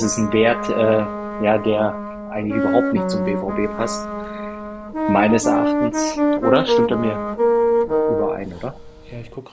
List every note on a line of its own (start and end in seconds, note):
0.00 2.46 G#3
2.48 2.94 C#4
2.94 3.43 F#3
3.47 4.92 G#3
4.92 5.42 D#4
5.42 5.91 D4
5.92 6.15 D#4
6.15 6.40 D4
6.41 6.65 C4
6.66 6.88 A#3
6.88 7.36 G#3
7.36 7.86 A#3
7.87 8.37 D#3